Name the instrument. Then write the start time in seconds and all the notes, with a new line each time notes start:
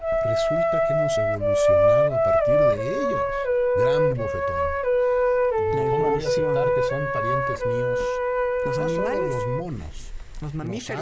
flute
0.00 E5
1.39 D5
2.09 E5
2.40 D5
2.76 C#5
3.44 B4
4.17 C#5
4.83 B4
5.51 A4
6.24 B4
6.88 C#5
7.59 B4